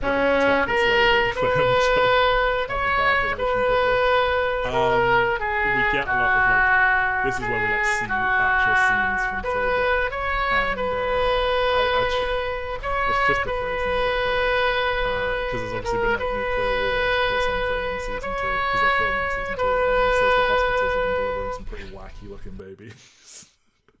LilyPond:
\new Staff \with { instrumentName = "oboe" } { \time 4/4 \tempo 4 = 89 cis'4 ais'4 b'2 | cis''4 b'2 ais'4 | gis'4 fis'2 gis'4 | fis'2 b'4 cis''4 |
b'2. cis''4 | b'2.~ b'8 ais'8 | b'2. cis''4~ | cis''4 b'2. | }